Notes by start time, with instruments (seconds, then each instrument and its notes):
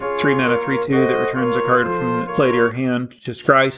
0.00 tuba C#4, trombone F4, horn G#4, trumpet C#5
0.43 tuba A#3, horn A#4
0.91 tuba A3, trombone F#4, horn C5, trumpet D#5
1.34 tuba A#3, trombone F4, horn A#4, trumpet C#5
1.82 tuba F3, horn A4, trumpet C5
2.25 tuba A#3, horn A#4, trumpet C#5